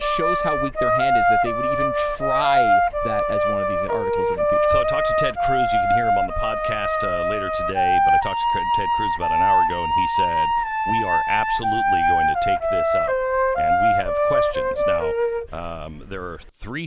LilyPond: \new Staff \with { instrumentName = "flute" } { \time 4/4 \tempo 4 = 124 d''4. dis''8 f''4 d''4~ | d''8 dis''8 f''4 d''2 | ais'4 d''4 dis''4 f''4~ | f''4 dis''2. |
g''4 ais''2 a''4 | ais''2 a''2 | g''4. f''8 e''4 c''4 | f''4 d''4 c''8 d''8 ais'4 | }